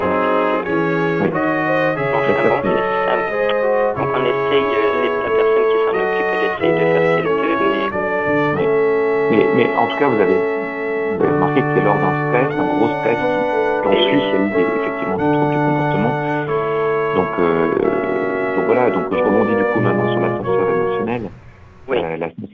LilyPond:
<<
  \new Staff \with { instrumentName = "trumpet" } { \time 4/4 \tempo 4 = 91 gis'4 cis''4 dis''4 e''4 | dis''2 cis''2~ | cis''4 dis''4 e''4 cis''4 | d''4 e''2.~ |
e''4 d''2 fis''4~ | fis''4 e''2 fis''4~ | fis''4 cis''2 e''4~ | e''4 d''2 cis''4 | }
  \new Staff \with { instrumentName = "horn" } { \time 4/4 dis'4 gis'4 cis''8 c''8 cis''4~ | cis''4 c''4 gis'2 | a'2 gis'4 e'4 | a'1~ |
a'1 | b'2 a'2~ | a'2. fis'4~ | fis'2 f'4 fis'4 | }
  \new Staff \with { instrumentName = "trombone" } { \time 4/4 c'4 cis'4 fis'4 gis'4 | a'4 gis'8 fis'8 e'2~ | e'4 fis'4 b4 cis'4 | d'4 cis'2.~ |
cis'4 fis'2 d'4~ | d'2 cis'4 d'4~ | d'4 e'2 cis'4~ | cis'4 b8 ais8 gis4 ais4 | }
  \new Staff \with { instrumentName = "tuba" } { \time 4/4 fis4 e4 dis4 cis4 | fis4 gis4 cis4 cis'8 b8 | a4 fis4 e4 a8 g8 | fis8 d8 a2.~ |
a4 d2 d'8 cis'8 | b8 a8 g4 a4 d4~ | d4 a2 ais4~ | ais4 b4 b,4 fis4 | }
>>